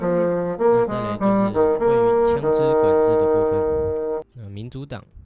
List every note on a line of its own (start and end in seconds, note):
0.00 0.58 F3
0.58 0.86 A#3
0.86 1.16 G#3
1.20 1.50 G3
1.53 1.78 D#3
1.78 2.38 A#3
2.41 4.21 D#3